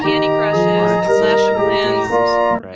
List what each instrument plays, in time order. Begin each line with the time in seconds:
0.00 tuba D#3, trombone G4, horn D#5, trumpet A#5
0.51 tuba F3, trombone G#4
1.05 tuba G3, trombone A#4
1.56 tuba G#3, trombone G4
2.09 tuba A#3, trombone F4, horn D5